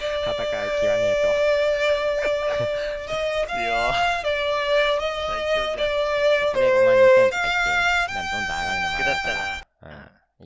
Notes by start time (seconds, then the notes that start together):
0.00 D5
3.07 D#5
3.48 F5
4.23 D5
4.99 D#5
5.78 D5
6.54 C5
7.31 F5
8.07 G5